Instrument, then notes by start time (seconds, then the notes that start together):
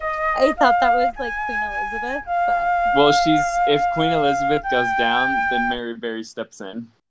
flute
0.00 D#5
0.56 F5
1.15 G#5
2.25 F5
4.63 G5